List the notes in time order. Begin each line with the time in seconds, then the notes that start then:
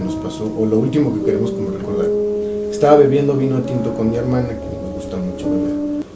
0.00 D#4
1.21 G3
1.81 G#3
3.61 C#4
5.42 D4